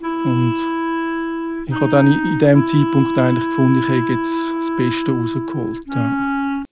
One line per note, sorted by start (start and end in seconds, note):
0.00 1.67 E4
1.67 2.50 D#4
2.50 5.83 E4
5.84 6.65 C#4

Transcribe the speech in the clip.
Und ich habe dann in dem Zeitpunkt eigentlich gefunden, ich habe jetzt das Beste rausgeholt. Ja.